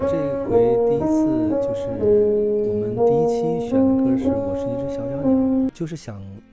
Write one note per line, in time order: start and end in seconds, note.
0.00 0.49 C#4
0.50 1.00 A#3
1.00 1.49 D#4
1.49 1.99 C#4
1.99 2.96 G#3
2.96 3.71 A#3
3.71 4.20 C4
4.24 5.22 C#4
5.22 5.69 C4